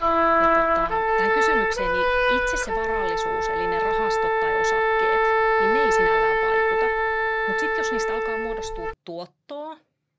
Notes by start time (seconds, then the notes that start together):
0.00 E4
0.89 A4
1.76 B4
2.68 A4